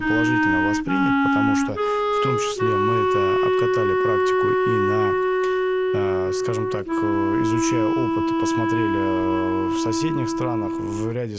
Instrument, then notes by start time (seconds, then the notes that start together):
clarinet
0.00 D#4
0.85 C#4
1.74 G#4
2.55 F#4
6.85 E4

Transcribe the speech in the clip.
положительно воспринят, потому что в том числе мы это обкатали практику и на э, скажем так, э, изучая опыт, посмотрели в соседних странах, в ряде